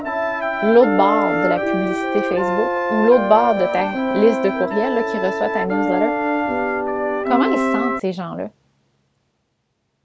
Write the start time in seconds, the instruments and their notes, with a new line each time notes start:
0.00 tuba C#4, horn E5, trumpet A5
0.06 trombone E4
0.41 trumpet G5
0.79 tuba D4, trombone A4, horn D5, trumpet F5
1.56 tuba E4, trombone G4, trumpet G5
2.01 horn C5
2.35 tuba F4, trombone F4, trumpet A5
3.11 tuba A#3, horn D5, trumpet G5
3.55 trombone E4
3.74 trombone D4
3.92 tuba C4, trombone E4, horn C5
4.53 horn A#4
4.68 tuba C#4, horn A4, trumpet A5
5.68 tuba D4, trombone D4, trumpet F5
6.46 tuba B3, horn G4
6.86 trumpet D5
7.24 tuba C4, trombone C4, trumpet E5